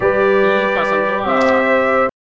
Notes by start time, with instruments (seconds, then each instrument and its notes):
0.00 tuba G3, trombone G4, horn B4, trumpet D5
1.24 tuba C4, horn C5, trumpet E5